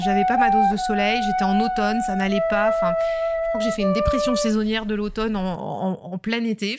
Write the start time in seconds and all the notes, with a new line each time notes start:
0.00 F#5
0.36 G5
0.75 F#5
2.26 E5
3.78 D5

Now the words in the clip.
j'avais pas ma dose de soleil. J'étais en automne, ça n'allait pas. Enfin, que j'ai fait une dépression saisonnière de l'automne en, plein été.